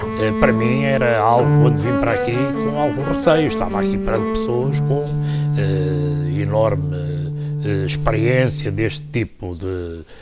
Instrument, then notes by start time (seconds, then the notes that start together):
double bass
0.00 A3
1.40 D3
1.83 C#4
2.08 B3
2.32 C#4
2.54 A3
2.76 D4
3.01 C#4
3.23 B3
3.47 A3
3.68 G3
4.16 A3
4.62 D3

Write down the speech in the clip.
eh, para mim era algo, quando vim para aqui, com algum receio. Estava aqui perante pessoas com eh, enorme eh, experiência deste tipo de,